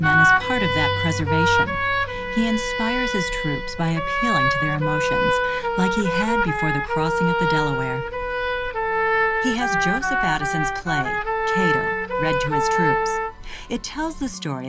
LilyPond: \new Staff \with { instrumentName = "oboe" } { \time 4/4 \tempo 4 = 144 fis'4 b'2 ais'4 | cis''4 b'2.~ | b'4. cis''2 b'8~ | b'4. ais'4 b'8 ais'8 gis'8~ |
gis'8 ais'2. b'8~ | b'4 a'2 g'4 | fis'4 g'4 fis'8 gis'8 a'4~ | a'4 b'4 a'2 | }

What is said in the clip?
men is part of that preservation. He inspires his troops by appealing to their emotions, like he had before the crossing of the Delaware. He has Joseph Addison's play, Cato, read to his troops. It tells the story